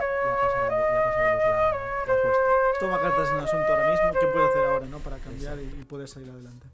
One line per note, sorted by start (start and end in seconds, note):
0.00 0.69 C#5
0.69 1.71 D#5
1.71 2.06 C#5
2.07 2.72 C5
2.72 3.41 C#5
3.44 4.13 D#5
4.13 4.82 C5